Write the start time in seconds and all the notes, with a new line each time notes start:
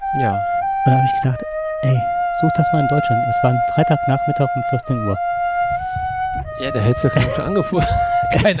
0.00 G5
0.32 F5
0.61 G5
1.29 D#5
1.93 F5
4.83 D#5
5.14 F5
5.77 F#5
6.44 D#5
7.74 F5